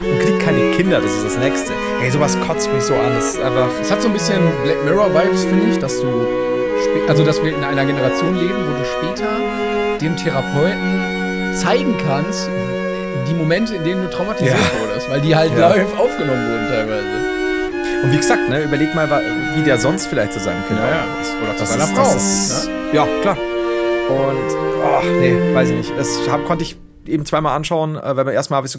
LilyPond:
<<
  \new Staff \with { instrumentName = "violin" } { \time 4/4 \tempo 4 = 72 cis''4 dis''2 e''4 | dis''4 cis''2 b'4~ | b'4 cis''4 dis''4 f''4 | fis''2 cis''2~ |
cis''16 dis''2. f''8.~ | f''16 fis''4 gis''4 fis''4.~ fis''16 | f''2. dis''4 | d''4 c''2 ais'4 | }
  \new Staff \with { instrumentName = "violin" } { \time 4/4 a'8 gis'8 fis'4 b'8 ais'8 gis'4 | fis'8 b'4. ais'4 fis'4 | gis'4 fis'2 gis'4 | ais'1~ |
ais'16 b'2. ais'8.~ | ais'1~ | ais'2.~ ais'8 a'8 | ais'2 a'4 f'4 | }
  \new Staff \with { instrumentName = "viola" } { \time 4/4 fis'8 e'8 dis'8 cis'8 b4. cis'8 | dis'4 gis'4 fis'8 e'8 dis'4~ | dis'4 cis'4 b2 | cis'2 fis'2~ |
fis'2~ fis'16 gis'4.~ gis'16~ | gis'16 fis'4 f'4 dis'4.~ dis'16 | d'2. dis'4 | f'4 g'4 f'8 dis'8 d'4 | }
  \new Staff \with { instrumentName = "cello" } { \time 4/4 fis4 b8 ais8 gis8 fis8 gis8 ais8 | b8 gis8 e8 cis8 fis4 b,4 | gis4 ais4 b4 gis4 | fis1~ |
fis16 b2 gis4 d'8.~ | d'16 dis'4 d'4 dis'4 dis8. | ais2 g4 c'4 | ais4 dis4 f4 ais,4 | }
>>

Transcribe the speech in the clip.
Und kriegt keine Kinder, das ist das Nächste. Hey, sowas kotzt mich so an, das ist einfach, Es hat so ein bisschen Black Mirror Vibes, finde ich, dass du also Mhm. dass wir in einer Generation leben, wo du später dem Therapeuten zeigen kannst, die Momente, in denen du traumatisiert Ja. wurdest, weil die halt Ja. live aufgenommen wurden teilweise. Und wie gesagt, ne, überleg mal, wie der sonst vielleicht zu seinem Kind Ja, auch noch ist. Oder zu Das seiner ist, Frau, ist, ne? Ja, klar. Und, oh, nee, weiß ich nicht. Es hab, konnte ich eben zweimal anschauen, äh, weil beim ersten Mal habe ich so